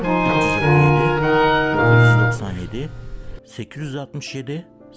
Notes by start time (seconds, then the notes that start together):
0.00 F3 D#4 C5 G#5
0.32 D#3
0.61 D3 F4 A#4
1.19 D#3 D#4 F#5
1.77 A#2 F5